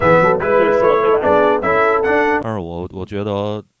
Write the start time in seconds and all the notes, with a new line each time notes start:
0.00 E3 B3 G#4 E5
0.21 F#3 A4
0.40 G#3 E4 B4
0.80 A3 C#5
1.03 A4
1.21 B3 D4 G#4 D5
1.61 C#4 E4 A4 E5
2.02 D4 F#5